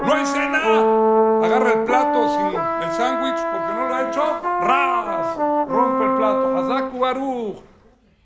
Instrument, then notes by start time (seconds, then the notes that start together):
trombone
0.00 C#4
0.62 A3
1.90 D4
2.55 E4
4.43 F4
5.05 E4
5.36 D4
5.66 C4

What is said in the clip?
no hay cena, agarra el plato sin el sándwich porque no lo ha hecho, ras, rompe el plato, hazaku baruch.